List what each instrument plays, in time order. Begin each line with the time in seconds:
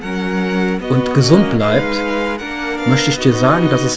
0.00 cello F#3, viola C#4, violin A#4 F#5
0.79 cello B3, viola B3, violin F#4 D#5
1.18 cello A#3, viola C#4
1.59 cello G#3, viola D#4, violin B4 F5
2.37 cello A#3, viola D4, violin A#4 F#5
2.77 cello B3, violin F5
3.16 viola D#4, violin F#4 D#5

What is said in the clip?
und gesund bleibt, möchte ich dir sagen, dass es